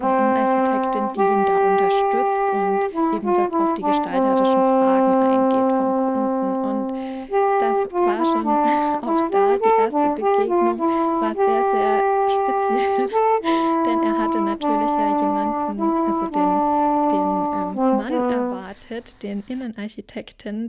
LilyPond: \new Staff \with { instrumentName = "saxophone" } { \time 4/4 \tempo 4 = 103 c'2 g'2~ | g'4 e'8 f'8 e'8 d'8 c'4~ | c'1~ | c'8 g'4 f'8 e'8 d'4 e'8 |
g'8 a'8 d'8 g'8 f'8 e'4 g'8~ | g'2~ g'8 a'8 e'4~ | e'4 d'2 e'4 | d'2~ d'8 c'8 b4 | }